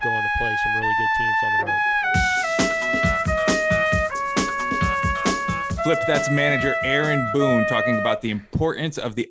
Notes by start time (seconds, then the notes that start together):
0.00 G#5
0.81 A5
1.66 G#5
2.03 F#5
2.43 E5
3.27 D#5
4.10 C#5
5.77 E5
7.38 D#5